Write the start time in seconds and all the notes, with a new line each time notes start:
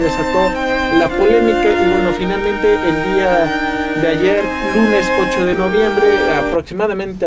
0.00 C4 D#4 C5 A5
0.55 G5
1.08 D4 F4 F5
1.65 A#4
2.19 D#4 G5
3.28 D4
4.35 C4 C5 G#5
5.46 A#3 G4 G5
6.03 D4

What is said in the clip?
desató la polémica y bueno, finalmente el día de ayer, lunes 8 de noviembre, aproximadamente